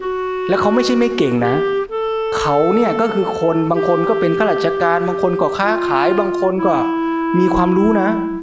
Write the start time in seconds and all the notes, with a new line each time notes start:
0.00 F#4
1.39 G4
1.88 A4
3.72 G4
5.62 F4
6.55 E4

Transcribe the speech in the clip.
แล้วเขาไม่ใช่ไม่เก่งนะเขาเนี่ยก็คือคนบางคนก็เป็นข้าราชการ บางคนก็ค้าขายบางคนก็มีความรู้นะ